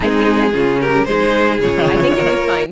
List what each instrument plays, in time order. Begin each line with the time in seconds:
0.00 cello G#3, viola C4, violin D#4 G#4
0.52 cello C#3, viola C#4, violin F4
0.80 violin G4 A#4
1.04 cello G#3, viola D#4, violin G#4 C5
1.59 cello C#3, viola F4, violin C#5
2.13 cello A#3, violin A#4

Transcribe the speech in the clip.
I think I think I think you'll be fine. I think you'll be fine.